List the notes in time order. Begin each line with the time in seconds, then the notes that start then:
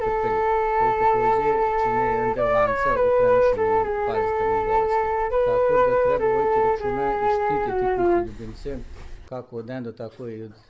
0.00 A4
2.37 D5
2.67 C#5
2.95 B4
3.56 A4
3.83 G#4
4.13 A4
5.30 B4
6.19 A4
6.80 G#4
7.67 F#4
7.97 F4